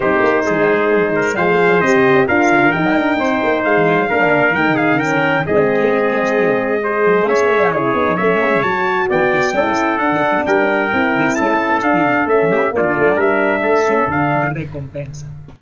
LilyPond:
<<
  \new Staff \with { instrumentName = "trumpet" } { \time 4/4 \tempo 4 = 132 c''2. f''4 | dis''4 f''4 g''2 | f''2 g''8 f''8 g''4 | dis''1 |
e''4 cis''4 e''4 a''4 | g''2 fis''4 g''4~ | g''4 a''4 f''4 e''4 | d''4 e''2 f''4 | }
  \new Staff \with { instrumentName = "trumpet" } { \time 4/4 g'4 gis'4. ais'8 c''4~ | c''4 ais'2 c''4~ | c''4 ais'4. gis'8 ais'4 | gis'2. c''4 |
cis''4 gis'4 cis''2 | d''4 a'2 ais'4~ | ais'4 a'2~ a'8 g'8 | f'4 ais'4 a'2 | }
  \new Staff \with { instrumentName = "horn" } { \time 4/4 dis'2. gis'4 | g'4 f'4 dis'2~ | dis'4 d'4 dis'4 cis'4 | c'2. gis'4~ |
gis'4 e'8 dis'8 cis'4 fis'4~ | fis'4 e'4 d'2 | e'2 d'4 cis'4 | d'2~ d'8 cis'8 d'4 | }
  \new Staff \with { instrumentName = "tuba" } { \time 4/4 c'8 ais8 gis2 f4 | c'4 d'4 dis'8 d'8 c'8 ais8 | gis4 ais4 dis2 | gis1 |
cis'4. b8 a8 gis8 fis4 | b4 cis'4 d'4 g4 | c'4 cis'4 d'4 a4 | ais8 a8 g4 a4 d4 | }
>>